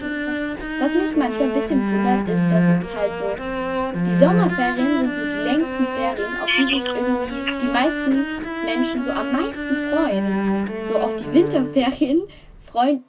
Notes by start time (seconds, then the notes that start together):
0.00 D4
0.60 D#4
1.13 A3
1.69 G3
2.26 F3
2.81 A#3
3.37 C4
3.93 F3
4.49 F4
4.77 E4
5.04 D4
5.60 C4
6.16 F4
6.72 B3
7.29 C#4
7.83 D4
8.14 D#4
8.43 E4
8.97 C#4
9.54 D4
10.10 G3
10.67 A3
11.21 D3